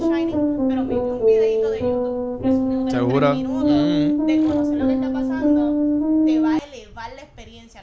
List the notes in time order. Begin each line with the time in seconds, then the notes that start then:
0.00 E4
0.31 D4
0.58 C4
0.90 B3
1.19 A3
1.79 B3
2.42 C4
3.60 D4
4.18 D#4
4.48 D4
4.79 C4
5.41 D4
6.00 D#4